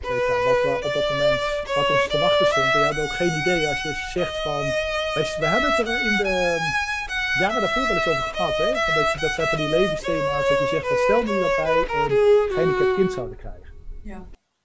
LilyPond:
\new Staff \with { instrumentName = "violin" } { \time 4/4 \tempo 4 = 144 b'2 d''2 | cis''4 d''4 e''4 fis''4~ | fis''2 dis''2~ | dis''4 e''4 fis''4 gis''4~ |
gis''4 fis''4 e''2 | dis''4 e''4 fis''8 e''8 dis''4 | cis''2 b'4 cis''4 | b'8 ais'8 gis'4 fis'2 | }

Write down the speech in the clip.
Petra, wat we op dat moment, wat ons te wachten stond. En je had ook geen idee als je zegt van, wij, wij hadden het er in de jaren daarvoor wel eens over gehad, hè? Want dat, je, dat zijn van die levensthema's, dat je zegt van, stel nu dat wij een gehandicapt kind zouden krijgen. Ja,